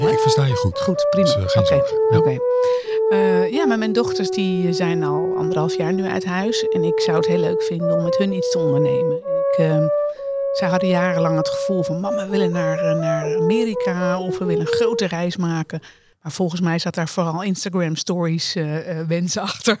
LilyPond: \new Staff \with { instrumentName = "horn" } { \time 4/4 \tempo 4 = 127 a'4 b'8 cis''8 d''4 cis''4 | a'4 b'4 a'4. g'8 | fis'1~ | fis'4. a'2~ a'8~ |
a'8 d''8 c''8 b'2 cis''8~ | cis''8 d''4 cis''2~ cis''8~ | cis''4. d''8 a'8 cis''8 d''8 e''8 | a'4 b'8 cis''8 fis'8 gis'8 ais'4 | }